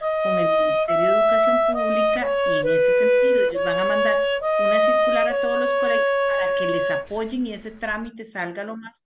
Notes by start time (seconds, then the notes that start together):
0.00 D#5
0.87 E5
1.74 D#5
2.21 C#5
2.63 B4
3.54 C#5
4.41 D#5
5.29 C#5